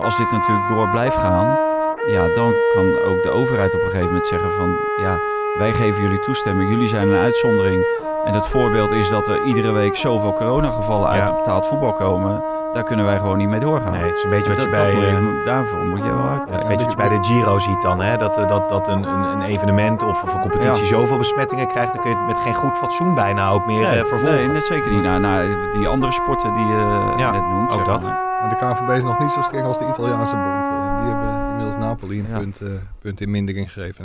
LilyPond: \new Staff \with { instrumentName = "trombone" } { \time 4/4 \tempo 4 = 60 f'4 dis'4 ais'2 | gis'2. ais'4 | dis'8 gis'4 g'8 dis'2~ | dis'2 gis'2 |
cis'8 dis'8 f'4 dis'4 cis'8 dis'8 | f'16 fis'16 gis'4 fis'8 f'2 | gis'2 f'2 | fis'4 f'8 dis'8 cis'2 | }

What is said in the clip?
Als dit natuurlijk door blijft gaan, ja, dan kan ook de overheid op een gegeven moment zeggen van... ja, wij geven jullie toestemming, jullie zijn een uitzondering. En het voorbeeld is dat er iedere week zoveel coronagevallen uit Ja. het betaald voetbal komen. Daar kunnen wij gewoon niet mee doorgaan. Nee, het is een beetje wat je bij... moet eh, je- daarvoor moet je wel Ja, uitkijken. is een beetje wat je bij de Giro ziet dan, hè? Dat, eh, dat, dat een, een, een evenement of, of een competitie Ja. zoveel besmettingen krijgt, dan kun je het met geen goed fatsoen bijna ook meer eh, vervolgen. Nee, net zeker niet. Nou, nou, die andere sporten die je Ja, net noemt, ook zeg dat. maar. En de KVB is nog niet zo streng als de Italiaanse bond. Eh, die hebben inmiddels Napoli een Ja. eh, punt, eh, punt in mindering gegeven.